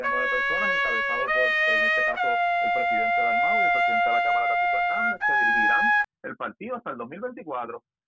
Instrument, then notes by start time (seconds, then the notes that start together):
trumpet
0.02 C#5
1.26 D#5
2.16 F5
5.20 G#5